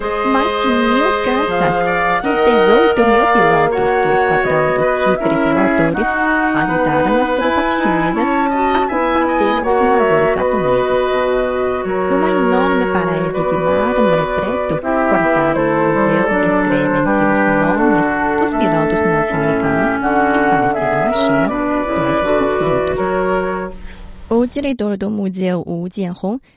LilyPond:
<<
  \new Staff \with { instrumentName = "flute" } { \time 4/4 \tempo 4 = 81 dis''2 f''4 fis''4 | f''4 fis''4 dis''4 e''4 | fis''2 gis''4 a''4 | gis''4 fis''8 e''8 dis''2 |
cis''2 d''2 | e''4 c''4 d''8 c''8 b'4 | a'4 e''2 fis''4 | e''4 d''2 cis''4 | }
  \new Staff \with { instrumentName = "oboe" } { \time 4/4 c''2~ c''8 d''8 dis''4 | d''4 cis''4. b'8 ais'8 gis'8 | fis'4 b'2 cis''8 dis''8 | e''8 dis''8 cis''4 b'2 |
ais'2 b'2 | g'4 a'2 g'4 | fis'4 a'4. g'8 fis'4 | gis'8 ais'8 b'2 ais'4 | }
  \new Staff \with { instrumentName = "clarinet" } { \time 4/4 gis'2. ais'4~ | ais'8 gis'8 fis'2 e'4 | dis'2 e'4. fis'8 | e'4 fis'2.~ |
fis'1 | e'2 d'2~ | d'2 cis'2 | b8 cis'8 d'8 e'8 fis'2 | }
  \new Staff \with { instrumentName = "bassoon" } { \time 4/4 gis2 f4 dis4 | ais2 b4 cis'4 | dis'4 b4 e'8 dis'8 cis'4 | b4 ais4 b4 b,4 |
fis2 b2 | c'8 b8 a8 g8 fis4 g4 | d4 a4 a,4 d4~ | d8 cis8 b,8 cis8 d8 e8 fis4 | }
>>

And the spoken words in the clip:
mais de mil caças e 18 mil pilotos do Esquadrão dos Tigres Voadores ajudaram as tropas chinesas a combater os invasores japoneses. Numa enorme parede de mármore preto, guardado no museu inscrevem-se os nomes dos pilotos norte-americanos que faleceram na China durante os conflitos. O diretor do museu, Wu Jianhong,